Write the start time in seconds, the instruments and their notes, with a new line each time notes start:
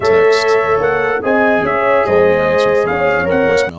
0.00 tuba A3, trombone A4, horn C#5, trumpet E5
0.79 tuba A#3, trumpet F#5
1.22 tuba C4, trombone G#4, horn D#5, trumpet G#5
1.62 tuba C#4, horn C#5, trumpet E5
2.06 tuba G#3, horn C5, trumpet D#5
2.86 tuba C#4, horn C#5, trumpet F5
3.24 tuba C4, trombone A#4, trumpet F#5
3.48 tuba A#3